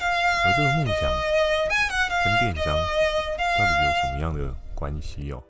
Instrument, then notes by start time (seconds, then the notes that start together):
violin
0.00 F5
0.86 D#5
1.70 G#5
1.90 F#5
2.09 F5
2.56 D#5
3.38 F5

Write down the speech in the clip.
而这个梦想跟电商。到底有什么样的关系哦？